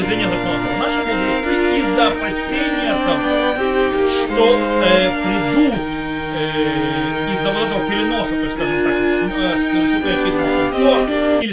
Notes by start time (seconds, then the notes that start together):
0.00 A#2 D4 A#4 F5
0.70 A#3
1.05 C4 D#4
1.43 D4 F4
1.78 A#3 D4
2.12 D#4 G5
2.54 D4
2.82 C4 D4 D5
3.21 B3
3.56 C4 D#4 G4
3.93 A#3
4.28 G#3 C5 F5
5.00 A#3 D4 A#4
5.70 D#3 D#4 G5
7.87 D#4
8.56 D4 F4 G#5
9.26 D#4 G5
10.00 B3 D4 G4
10.37 F5
10.71 C4 D#5
11.06 A#3 D4 D5